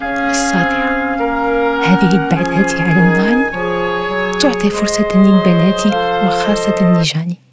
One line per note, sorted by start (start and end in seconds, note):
0.00 3.52 C#4
0.00 0.59 C#4
0.00 1.17 G#4
0.00 1.76 F5
0.59 1.17 C4
1.17 2.34 A#3
1.17 2.34 A#4
1.76 2.35 F#5
2.34 2.93 F3
2.34 3.51 G#4
2.34 4.71 G#5
2.95 3.52 D#3
3.51 4.08 F3
3.51 5.89 G#4
3.51 4.69 C#5
4.08 4.67 F#3
4.71 5.30 G#3
4.71 7.05 C5
4.71 5.89 D#5
5.30 5.88 F#3
5.89 7.05 F3
5.89 7.05 A4
5.89 6.44 F5
6.44 7.02 D#5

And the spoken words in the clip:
والساطعة. هذه البعثات على النار تعطي فرصة للبنات وخاصة لجاني